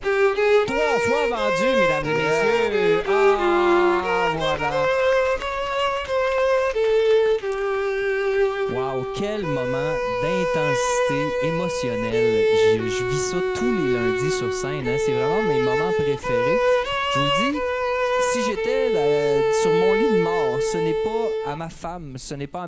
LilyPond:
\new Staff \with { instrumentName = "violin" } { \time 4/4 \tempo 4 = 89 g'8 gis'8 ais'4 c''4 ais'4 | gis'8 g'8 f'4 ais'8 c''16 ais'16 c''4 | cis''4 c''4 a'4 g'4~ | g'2 b'2~ |
b'2 a'4 fis'4~ | fis'2 a'2 | b'4 cis''4 b'4. a'8~ | a'1 | }